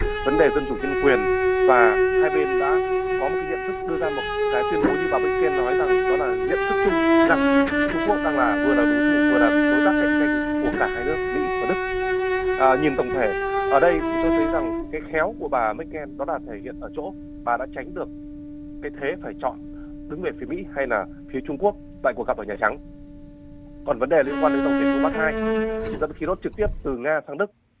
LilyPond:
\new Staff \with { instrumentName = "cello" } { \time 4/4 \tempo 4 = 74 gis'4 fis'2.~ | fis'4 gis'4 fis'2 | g'8 e'8 cis'8 d'16 e'16 d'2~ | d'4~ d'16 fis'2~ fis'8.~ |
fis'16 g'4 e'4 d'4.~ d'16~ | d'1~ | d'1~ | d'2 cis'4 a4 | }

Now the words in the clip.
vấn đề dân chủ nhân quyền và hai bên đã có một cái nhận thức đưa ra một cái tuyên bố như bà Blinken nói rằng đó là nhận thức chung rằng Trung Quốc đang là vừa là đối thủ vừa là đối tác cạnh tranh của cả hai nước Mỹ và Đức. À, nhìn tổng thể ở đây thì tôi thấy rằng cái khéo của bà Merkel đó là thể hiện ở chỗ bà đã tránh được cái thế phải chọn đứng về phía Mỹ hay là phía Trung Quốc tại cuộc gặp ở Nhà Trắng. Còn vấn đề liên quan đến dòng chảy phương Bắc 2, dẫn khí đốt trực tiếp từ Nga sang Đức,